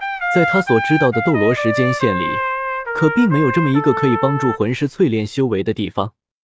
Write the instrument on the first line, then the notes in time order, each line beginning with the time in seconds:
trumpet
0.00 G5
0.20 F5
0.66 G5
1.12 F5
1.33 D#5
1.56 D5
2.00 C5
2.85 A#4
3.30 C5
3.74 A4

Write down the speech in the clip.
在他所知道的斗罗时间线里，可并没有这么一个可以帮助魂师淬炼修为的地方。